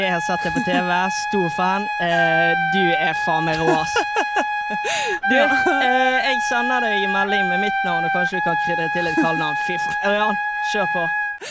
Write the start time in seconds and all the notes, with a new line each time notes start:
0.00 G#5
2.09 G5
3.11 G#5
5.22 G5
6.23 G#5
7.27 G5
8.31 G#5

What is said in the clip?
Jeg har sett det på TV. Stor fan. Eh, du er faen meg rå, ass. Du, eh, jeg sender deg en melding med mitt navn, og kanskje du kan krydre til et kallenavn. Fy faen. Ørjan, kjør på.